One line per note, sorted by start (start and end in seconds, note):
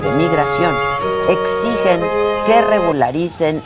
0.00 0.98 C#3
0.00 0.98 G#4
0.00 1.98 C#5
0.00 1.00 F5
1.00 1.97 F#3
1.00 1.98 A#4
1.00 2.92 D#5
1.97 2.92 G#3
1.97 2.92 G#4
1.97 2.92 C5